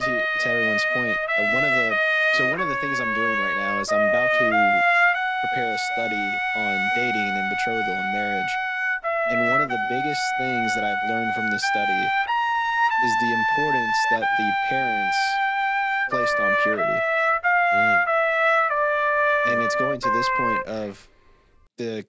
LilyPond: \new Staff \with { instrumentName = "trumpet" } { \time 4/4 \tempo 4 = 93 dis''2 e''4 dis''4 | cis''2 dis''4 f''4 | fis''1~ | fis''2 e''4 fis''4~ |
fis''2 g''4 ais''4 | a''2 g''2~ | g''4 d''4 e''4 f''4 | e''4 d''2 c''4 | }